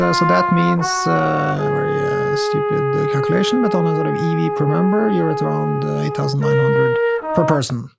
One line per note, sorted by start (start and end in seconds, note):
0.00 0.78 F4
0.80 1.58 F#4
1.58 6.38 G#4
6.40 7.20 A#4
7.21 7.59 D#4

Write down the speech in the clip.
uh, so that means uh, very uh, stupid calculation, but on a sort of EV per member, you're at around uh, 8,900 per person.